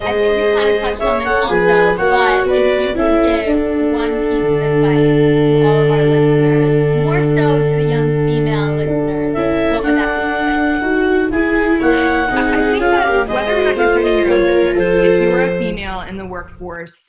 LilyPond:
<<
  \new Staff \with { instrumentName = "clarinet" } { \time 4/4 \tempo 4 = 122 dis''2 e''8 fis''8 gis''4 | fis''4 d''4 e''4 fis''4~ | fis''1~ | fis''1~ |
fis''2. e''4 | fis''2. gis''4 | fis''2 f''4 dis''4 | f''8 dis''8 cis''4 c''2 | }
  \new Staff \with { instrumentName = "viola" } { \time 4/4 c''2 cis''4 b'4 | cis''4 b'4 a'2~ | a'1~ | a'1~ |
a'1~ | a'2. gis'4 | cis''4 gis'4. ais'8 c''4~ | c''4. ais'8 a'2 | }
  \new Staff \with { instrumentName = "viola" } { \time 4/4 gis'2~ gis'8 a'8 gis'4 | fis'2 e'4 d'4~ | d'1~ | d'1~ |
d'2. e'4 | d'2 fis'4 e'4~ | e'4 dis'4 f'8 g'8 gis'8 fis'8 | f'1 | }
  \new Staff \with { instrumentName = "tuba" } { \time 4/4 gis2 cis'4 f4 | ais4 b4 cis'4 d'4~ | d'4 d2.~ | d1~ |
d2 d'4 cis'4 | d'2 dis'4 e'4 | ais4 c'4 cis'4 gis4 | a4 ais4 f2 | }
>>